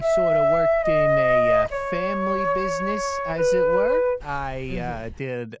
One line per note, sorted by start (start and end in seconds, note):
0.00 0.83 E5
0.83 1.67 D#5
1.70 3.36 C#5
3.36 4.19 B4